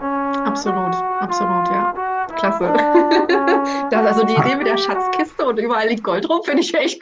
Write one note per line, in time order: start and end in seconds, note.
0.00 0.65 C#4
0.65 1.28 F#4
1.28 1.94 F4
1.95 2.28 F#4
2.29 2.62 E4
2.66 3.28 D4
3.28 3.93 C#4
3.93 4.59 F#4
4.61 4.94 G4
4.94 5.27 F#4